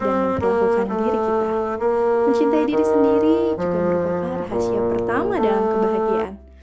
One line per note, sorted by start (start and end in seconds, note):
0.00 0.40 C4
0.40 0.85 A#3
0.89 1.78 A3
1.79 2.68 A#3
2.70 3.57 D#3
3.57 4.46 F3
4.49 5.36 A#2
5.36 6.25 A3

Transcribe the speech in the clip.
dan memperlakukan diri kita Mencintai diri sendiri juga merupakan rahasia pertama dalam kebahagiaan,